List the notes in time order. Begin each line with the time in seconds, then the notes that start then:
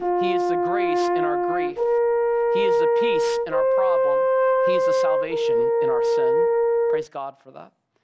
0.00 F4
1.76 A#4
3.50 C5
5.29 A#4